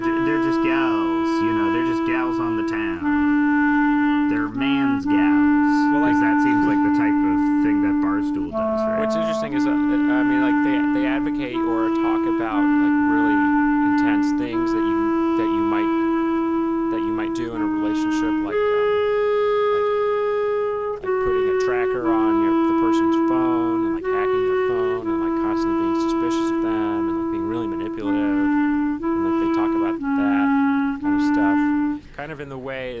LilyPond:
\new Staff \with { instrumentName = "clarinet" } { \time 4/4 \tempo 4 = 60 e'2. d'4~ | d'8 cis'8 d'2.~ | d'8 a4 d'2 e'8~ | e'8 d'2 e'4.~ |
e'4. dis'4 gis'4.~ | gis'4 fis'4 e'2 | fis'4 e'2. | d'4 e'4 cis'4 d'4 | }